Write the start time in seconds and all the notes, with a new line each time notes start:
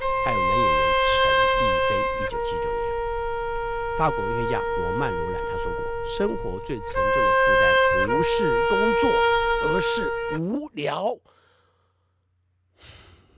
0.00 C5
2.31 A#4
6.93 C5
8.07 A#4